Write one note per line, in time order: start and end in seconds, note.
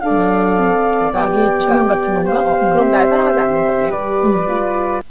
0.00 0.57 D4
0.00 1.13 A4
0.00 2.25 D5
0.00 1.11 F5
0.57 1.13 C4
1.14 2.78 B3
1.14 4.46 G4
1.14 2.25 G5
2.25 3.90 C5
2.25 2.80 F5
2.78 3.89 C4
2.78 3.91 E5
3.90 5.01 G3
3.90 5.01 B4
3.90 5.01 D5
4.46 5.01 F4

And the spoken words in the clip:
음, 그가 자기 최면 같은 건가? 어, 음. 그럼 날 사랑하지 않는 거네. 음.